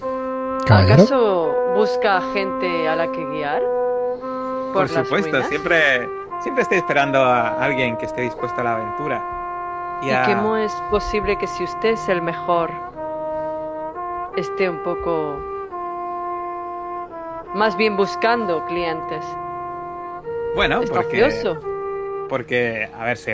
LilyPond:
\new Staff \with { instrumentName = "trombone" } { \time 4/4 \tempo 4 = 86 c'2 b4 c'4~ | c'4 b4 c'4 g'4~ | g'4 f'4 dis'2 | f'1~ |
f'2~ f'8 dis'4. | f'8 g'2 f'4.~ | f'8 e'8 f'2.~ | f'4 ais'2 g'4 | }